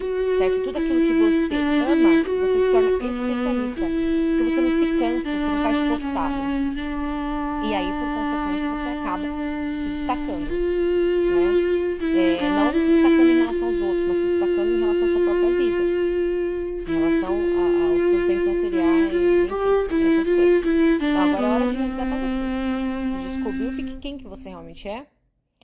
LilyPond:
\new Staff \with { instrumentName = "viola" } { \time 4/4 \tempo 4 = 80 fis'4 e'4 d'8 e'8 fis'4 | b4 e'2 d'4 | cis'4 d'2.~ | d'2 f'2 |
e'8 d'8 e'4 f'2~ | f'2~ f'8 e'8 f'4~ | f'4 e'8 f'8 g'8 e'8 f'8 e'8 | d'8 b8 c'2. | }